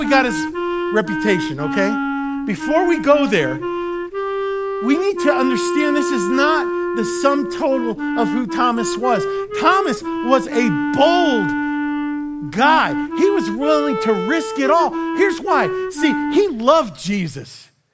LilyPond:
\new Staff \with { instrumentName = "clarinet" } { \time 4/4 \tempo 4 = 117 d'8 dis'8 f'4 dis'4 cis'4~ | cis'4 dis'4 cis'8 dis'8 f'4 | g'2 f'2~ | f'2. e'8 d'8~ |
d'8 e'8 f'8 g'4 gis'4 e'8~ | e'8 d'2.~ d'8~ | d'8 c'8 d'8 e'4 a'4.~ | a'8 g'16 f'16 e'4 fis'4 d'4 | }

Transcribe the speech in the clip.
he got his reputation, okay? Before we go there, we need to understand this is not the sum total of who Thomas was. Thomas was a bold guy. He was willing to risk it all. Here's why. See, he loved Jesus.